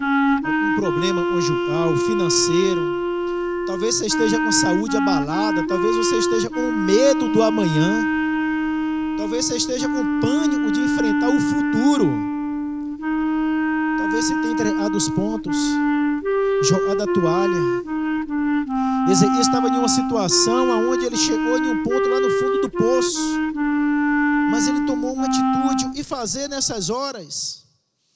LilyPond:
\new Staff \with { instrumentName = "clarinet" } { \time 4/4 \tempo 4 = 74 cis'8 dis'8 f'2.~ | f'4 dis'4 cis'8 dis'8 f'4 | dis'1 | d'1 |
dis'2. d'4 | g'4 f'4 dis'8 d'8 c'4~ | c'4 f'4 dis'4 g'4 | f'8 dis'8 d'2 c'4 | }